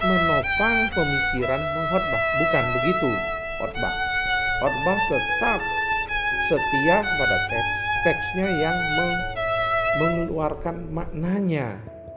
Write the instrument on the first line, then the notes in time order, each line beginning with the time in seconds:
violin
0.00 E5
0.43 G5
0.92 F#5
1.41 E5
3.74 F#5
4.66 A5
5.12 G#5
5.59 A5
6.08 G#5
6.56 A5
7.02 F#5
7.49 G#5
8.43 F#5
9.35 E5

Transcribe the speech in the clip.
menopang pemikiran mengkhotbah, bukan begitu khotbah. Khotbah tetap setia kepada teks, teksnya yang mengeluarkan maknanya